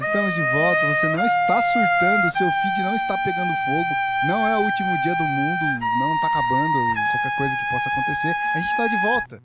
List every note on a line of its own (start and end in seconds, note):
0.00 1.15 D#5
1.16 2.32 F5
2.34 5.80 G5
5.81 6.95 A#5
6.95 9.26 G#5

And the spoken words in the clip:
Estamos de volta. Você não está surtando, o seu feed não está pegando fogo. Não é o último dia do mundo, não tá acabando, qualquer coisa que possa acontecer. A gente tá de volta.